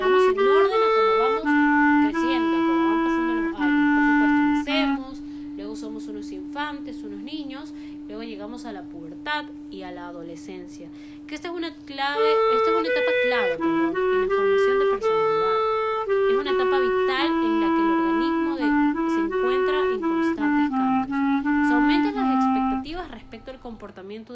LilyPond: \new Staff \with { instrumentName = "clarinet" } { \time 4/4 \tempo 4 = 84 fis'8 g'8 a'4 d'4 e'4~ | e'4 d'4. cis'8 d'4~ | d'1~ | d'1~ |
d'4 a'4 b'4 e'8 fis'8 | g'4 a'4. g'8 fis'4 | e'2 d'8 e'8 fis'4 | e'8 d'8 c'8 cis'8 d'4 c'4 | }